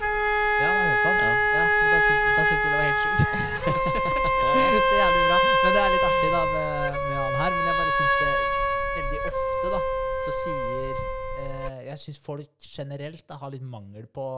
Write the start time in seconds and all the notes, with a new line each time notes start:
0.00 G#4
3.62 C5
6.92 C#5
9.32 C5